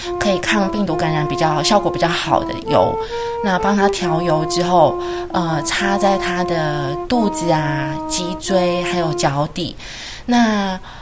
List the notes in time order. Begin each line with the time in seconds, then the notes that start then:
0.00 F4
0.42 E4
0.85 F4
2.20 E4
2.63 A4
3.07 A#4
3.54 A4
3.75 G4
3.95 F4
5.28 E4
5.74 F4
7.08 D#4
8.42 F4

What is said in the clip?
可以抗病毒感染比较效果比较好的油。那帮他调油之后，呃，擦在他的肚子啊、脊椎还有脚底。那